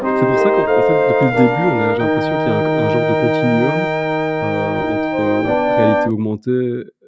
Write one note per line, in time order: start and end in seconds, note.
0.00 0.33 C4
0.00 1.33 D#4
0.00 0.67 G4
0.00 0.66 C5
0.35 0.65 A#3
0.65 1.31 A3
0.65 1.31 C5
0.65 1.98 F5
1.31 1.98 A#3
1.31 1.98 D4
1.31 5.10 A#4
1.98 4.79 D#3
1.98 5.44 D#4
1.98 6.10 G5
4.79 5.45 D#4
5.11 5.44 C5
5.44 6.11 B3
5.44 6.11 D4
5.44 6.10 D5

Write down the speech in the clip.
C'est pour ça qu'en en fait, depuis le début, on a j'ai l'impression qu'il y a un un genre de continuum, entre, réalité augmentée,